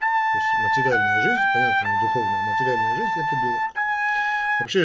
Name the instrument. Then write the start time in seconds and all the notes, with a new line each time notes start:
trumpet
0.00 A5
0.91 F#5
1.36 G5
1.84 A5
3.75 G#5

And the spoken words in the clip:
То есть материальная жизнь, понятно, не духовная, а материальная жизнь– это белок. Вообще